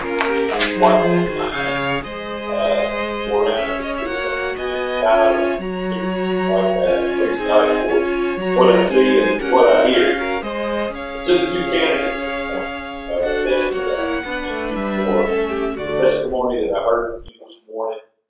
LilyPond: <<
  \new Staff \with { instrumentName = "violin" } { \time 4/4 \tempo 4 = 118 ais'4 c''2 f''4 | dis''2. e''8 dis''16 e''16 | fis''4 gis''2 ais''4~ | ais''4. gis''2~ gis''8~ |
gis''8 ais''4 gis''4 fis''4 f''8~ | f''8 dis''4 f''2~ f''8~ | f''2 fis''8 gis''8 fis''4~ | fis''4 e''2 d''4 | }
  \new Staff \with { instrumentName = "violin" } { \time 4/4 f'8 g'8 gis'2 cis''4 | c''2. cis''4~ | cis''4 dis''4 cis''2~ | cis''2~ cis''8 gis'4 cis''8~ |
cis''4. c''4 ais'4 gis'8 | ais'8 c''4 cis''2~ cis''8~ | cis''2 a'8 b'8 cis''4 | b'2 a'8 g'8 fis'4 | }
  \new Staff \with { instrumentName = "viola" } { \time 4/4 cis'4 dis'4 f'8 fis'8 gis'4~ | gis'1 | fis'2 f'4 fis'4~ | fis'4. f'4 dis'4 f'8~ |
f'8 fis'8 f'8 dis'4 cis'8 dis'8 f'8 | fis'8 gis'2.~ gis'8~ | gis'2 fis'4. e'8 | d'2 cis'4 a4 | }
  \new Staff \with { instrumentName = "cello" } { \time 4/4 ais4 gis8 fis8 f8 dis8 cis4 | gis2. cis'4 | ais4 b4 cis'4 fis4~ | fis4. cis'4 c'4 cis'8~ |
cis'8 fis4 gis4 ais8 c'8 cis'8~ | cis'8 gis4 cis'2~ cis'8~ | cis'2 d'4 ais4 | b8 a8 g4 a4 d4 | }
>>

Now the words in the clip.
I mean, I'm watching online, uh, go around and just pick some of the snippets out, just different things like that. Praise God for what I see and what I hear. And to the two candidates this morning, uh, bless you guys. Thank you for the testimony that I heard from you this morning,